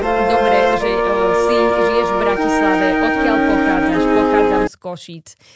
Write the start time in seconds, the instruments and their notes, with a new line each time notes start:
0.00 bassoon A3, cello F4, violin C5, flute F5
0.79 bassoon A#3, violin A#4, flute D5
2.35 cello D#4, bassoon D#4, flute G5
3.14 bassoon C#4
3.92 bassoon C4, violin G#4, flute G#5